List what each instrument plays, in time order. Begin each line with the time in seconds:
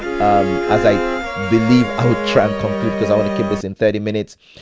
0.00 cello C#4, viola F4, violin G#4 F5
0.65 cello C4
1.21 cello A#3, viola A#4, violin C#5
1.82 cello G#3
2.41 cello G3, violin D#5